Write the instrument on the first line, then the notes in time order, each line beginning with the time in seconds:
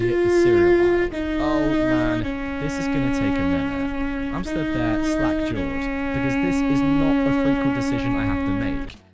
viola
0.00 F4
1.11 D#4
2.22 C#4
4.44 D#4
5.54 C#4